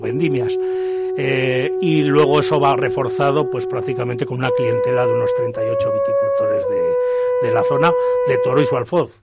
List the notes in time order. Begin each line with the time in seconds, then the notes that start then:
0.00 F#4
4.43 B4
5.54 C#5
6.63 B4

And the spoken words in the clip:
vendimias. Eh, y luego eso va reforzado pues prácticamente con una clientela de unos 38 viticultores de, de la zona de Toro y su alfoz.